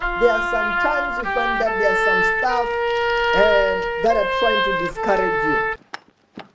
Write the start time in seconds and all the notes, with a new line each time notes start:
0.00 F4
1.23 G4
1.65 A4
2.48 A#4
4.08 C5
4.95 A4